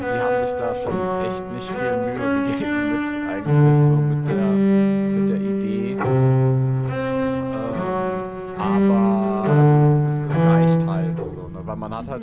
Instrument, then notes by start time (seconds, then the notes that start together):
double bass
0.00 B3
0.90 F#3
1.73 B3
2.17 C#4
2.60 D4
3.46 D3
4.28 G3
6.03 C3
6.88 C4
7.75 F#3
8.61 G3
9.46 D3
10.33 E3